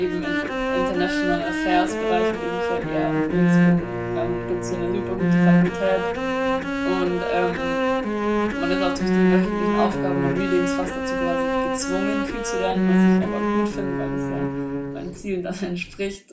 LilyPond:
\new Staff \with { instrumentName = "cello" } { \time 4/4 \tempo 4 = 127 dis'8 d'8 c'4 d'4 dis'4 | a4 ais4 dis4 f4 | ais,2. f4 | ais4 c'4 cis'4 ais4 |
c'4 gis4 cis'4 fis4 | gis4 cis4 cis'4 c'4~ | c'4 cis'4 ais4 fis4 | gis4 cis2. | }